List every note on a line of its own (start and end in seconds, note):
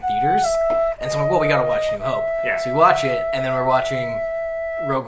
0.00 0.43 F#5
0.43 0.93 E5
0.97 1.97 D#5
1.98 4.97 E5